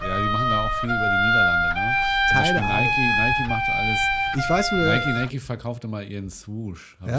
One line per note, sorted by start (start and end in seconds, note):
0.00 0.87 D#5
0.87 1.74 F5
1.74 2.61 G5
2.61 3.49 G#5
3.49 4.37 G5
4.37 5.25 F5